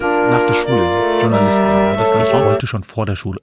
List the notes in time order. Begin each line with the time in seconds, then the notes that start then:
0.00 A#3 D4 F4 A#4
0.64 F4 A#4 D5
0.96 A3
1.29 G3 A#4 D5 E5
1.94 A3 A4 C#5
2.26 G4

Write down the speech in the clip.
nach der Schule Journalist werden? War das dein Ich Traum? wollte schon vor der Schule.